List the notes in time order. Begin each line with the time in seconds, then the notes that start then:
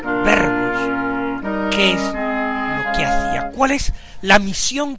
0.00 A#2 D4 F4 A#4
0.72 C#4
1.41 G3 D#4 A#4 D#5
1.79 C#4
2.11 G#3 C4 G#4
2.82 C#3 G#3 F5